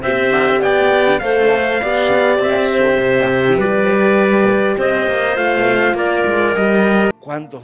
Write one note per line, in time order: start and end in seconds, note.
0.00 0.61 C4
0.00 1.21 G4
0.00 0.59 C5
0.00 0.61 E5
0.61 1.21 B3
0.61 1.21 D5
0.61 1.19 G5
1.19 1.80 A3
1.19 1.80 A4
1.19 1.81 C5
1.19 2.37 F5
1.81 2.38 B3
1.81 5.35 G4
1.81 2.70 D5
2.38 2.98 C4
2.38 3.59 E5
2.71 3.57 C5
2.98 3.57 C3
3.57 4.76 G3
3.57 4.75 B4
3.57 4.78 D5
4.77 5.07 C4
4.77 5.96 C5
4.77 5.36 D#5
5.07 5.36 A#3
5.35 5.94 A3
5.35 6.53 F4
5.35 5.96 F5
5.94 6.23 A#3
5.94 7.11 A#4
5.94 6.55 D5
6.26 6.55 G#3
6.55 7.11 G3
6.55 7.11 G4
6.55 7.11 D#5